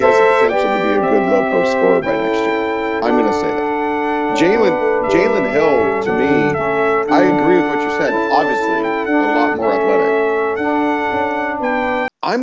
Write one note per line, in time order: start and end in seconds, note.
0.00 0.50 A3
0.00 0.50 A4
0.00 0.49 C5
0.00 0.48 E5
0.48 1.01 B3
0.48 2.01 G4
0.48 1.24 D5
0.48 0.99 G5
1.01 2.01 C4
1.01 2.02 E5
1.27 1.51 E5
1.51 2.02 C5
2.01 3.03 C#4
2.01 3.01 E4
2.01 4.52 A4
2.01 3.02 G5
3.04 4.30 D4
3.04 5.55 D4
3.04 5.03 F#5
4.30 4.54 C#4
4.52 4.79 B3
4.52 5.53 B4
4.79 5.04 A3
5.03 5.53 G3
5.03 6.03 E5
5.53 5.78 A3
5.53 6.05 C#4
5.53 11.59 A4
5.79 6.04 G3
6.05 6.26 F#3
6.05 6.54 D4
6.05 6.53 F#5
6.26 6.51 D3
6.53 7.07 A3
6.53 7.05 C#4
6.53 7.04 E5
7.06 8.06 D4
7.06 8.07 F#5
8.06 9.06 C#4
8.06 8.29 E4
8.06 8.83 A5
8.29 8.54 D4
8.56 9.07 E4
8.83 9.05 G5
9.05 9.57 D4
9.05 9.56 F#5
9.57 10.57 A3
9.57 10.58 C#4
9.57 10.56 E5
10.56 11.08 D4
10.56 12.08 D4
10.56 11.57 F#5
11.11 11.60 C#4
11.59 12.08 B3
11.59 12.08 B4
11.59 12.08 G5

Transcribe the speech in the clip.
has the potential to be a good low post scorer by next year. I'm going to say that. Jalen Jalen Hill to me I agree with what you said. Obviously, a lot more athletic. I'm